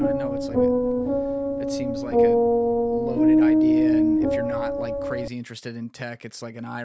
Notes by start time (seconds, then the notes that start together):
0.00 C#4
0.54 B3
1.05 C#4
2.11 A#3
3.15 D#4
4.22 C#4